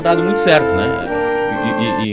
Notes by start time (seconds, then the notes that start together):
0.00 D4 F4 A4 F5
0.51 C4 E4
1.05 A#3 D4 A#4 G5
1.54 A3 C5
1.82 A5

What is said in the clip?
dado muito certo, né? E, e,